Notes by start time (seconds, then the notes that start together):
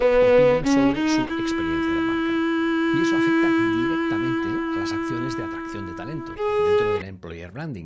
0.00 B3
0.63 C#4
0.95 D#4
1.29 E4
6.36 G#4